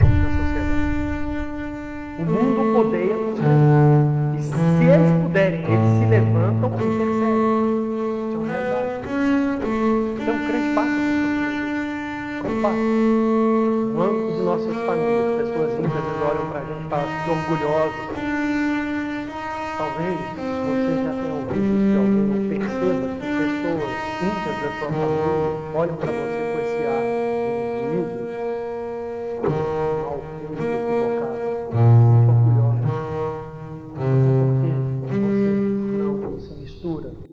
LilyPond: \new Staff \with { instrumentName = "double bass" } { \time 4/4 \tempo 4 = 53 d'2 a4 d4 | e4 a,4 a4. b8 | cis'8 a8 d'2 a4~ | a4 ais4 dis4 dis'4 |
d'4 dis'4 c'4 g4 | c'8 d'8 dis'4 dis4 ais4~ | ais2 dis4 ais4 | ais,4 dis4 c4 g4 | }